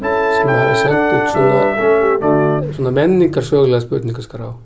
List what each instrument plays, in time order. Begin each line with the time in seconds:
0.00 tuba C#4, trombone E4, horn A4, trumpet A5
0.47 trumpet G5
0.89 trombone D4, tuba D4, trumpet F#5
1.34 tuba G3, horn B4, trumpet E5
1.75 tuba A3, trombone C#4, horn A4
2.00 horn G4
2.19 tuba D3, trombone A3, horn F#4, trumpet D5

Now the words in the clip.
sem hafi sendt út svona, svona menningarsögulega spurningaskrá.